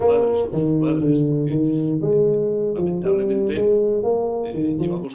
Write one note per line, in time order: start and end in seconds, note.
0.00 0.49 A#3
0.52 1.00 D#3
1.00 1.50 D3
1.50 2.00 D#3
2.01 2.77 G#3
2.77 3.02 F3
3.03 3.53 G3
3.55 4.03 G#3
4.03 4.53 A#3
4.53 4.79 D#3
4.79 5.04 F3